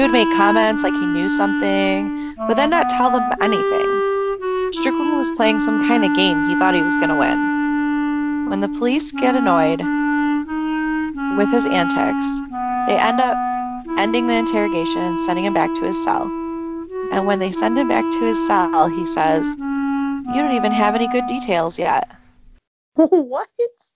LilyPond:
\new Staff \with { instrumentName = "clarinet" } { \time 4/4 \tempo 4 = 89 e'4 d'2~ d'8 a8 | b4 g'4. fis'8 e'4 | d'1~ | d'4. cis'4 d'4 dis'8~ |
dis'8 cis'2 b4.~ | b8 e'2.~ e'8~ | e'4 fis'4 e'2~ | e'8 d'8 cis'4 b2 | }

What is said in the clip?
would make comments like he knew something, but then not tell them anything. Strickland was playing some kind of game he thought he was going to win. When the police get annoyed with his antics, they end up ending the interrogation and sending him back to his cell. And when they send him back to his cell, he says, You don't even have any good details yet. what?